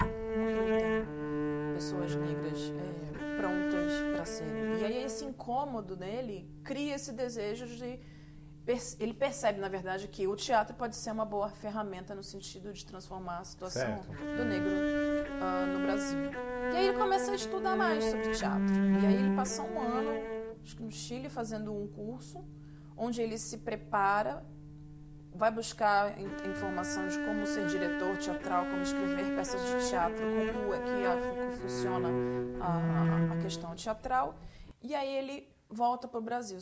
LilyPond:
\new Staff \with { instrumentName = "cello" } { \time 4/4 \tempo 4 = 57 a4 d2 d'4 | a4 d2.~ | d1~ | d4. d'4 cis'4 b8~ |
b8 a4 g4 a4 d8~ | d1~ | d4 d'2 cis'4 | b8 a8 b4 b,4 e4 | }